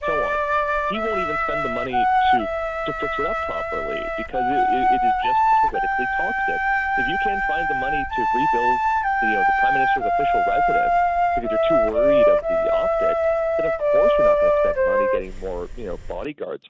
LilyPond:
\new Staff \with { instrumentName = "flute" } { \time 4/4 \tempo 4 = 126 d''2 e''2 | fis''4 e''2.~ | e''4 fis''2 a''4 | g''1~ |
g''4 a''2 g''4~ | g''4 f''2. | e''4 d''4 e''2~ | e''4 d''2 c''4 | }